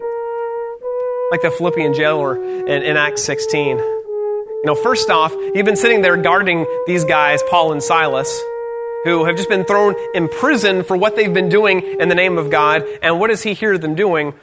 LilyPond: \new Staff \with { instrumentName = "horn" } { \time 4/4 \tempo 4 = 148 ais'2 b'2 | ais'4 fis'2~ fis'8 gis'8 | a'2 gis'4 a'4~ | a'4 g'2. |
b'4 c''2 ais'4~ | ais'1~ | ais'2. gis'4~ | gis'4 g'4 gis'2 | }